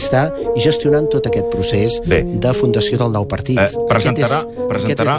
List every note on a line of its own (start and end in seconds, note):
0.00 0.42 C#4
0.43 0.83 A#3
0.83 1.25 A3
1.25 2.06 A#3
2.06 2.48 F3
2.49 2.90 G#3
2.90 3.72 C#3
3.72 4.55 A#3
4.56 4.96 B3